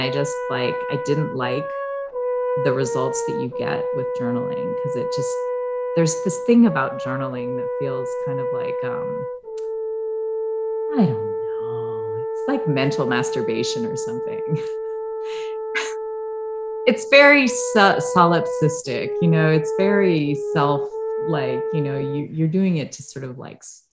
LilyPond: \new Staff \with { instrumentName = "horn" } { \time 4/4 \tempo 4 = 86 b'2 cis''4 b'4 | ais'4 b'2.~ | b'4. cis''4 b'4.~ | b'4. a'2~ a'8~ |
a'1~ | a'1~ | a'4 b'2 gis'4 | a'4 gis'4 a'2 | }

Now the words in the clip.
i just like i didn't like the results that you get with journaling because it just there's this thing about journaling that feels kind of like um i don't know it's like mental masturbation or something. It's very so- solipsistic you know it's very self like you know you you're doing it to sort of like